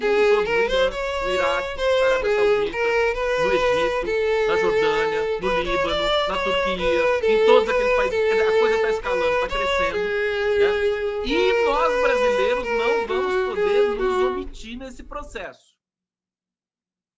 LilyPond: \new Staff \with { instrumentName = "violin" } { \time 4/4 \tempo 4 = 133 gis'4 ais'8 c''8 cis''2 | c''4 gis'4 ais'4 b'4~ | b'4 a'2. | b'8 cis''8 d''4 cis''4 b'4 |
a'4 b'4 a'2 | b'4 cis''4 gis'2~ | gis'4 ais'4 b'2 | ais'4 fis'4 gis'4 fis'4 | }